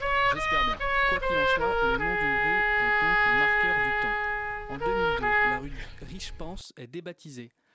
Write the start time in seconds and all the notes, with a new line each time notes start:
0.00 C#5
0.35 D#5
0.79 C#5
1.21 C5
1.59 A#4
1.98 G#4
4.80 A#4
5.21 G#4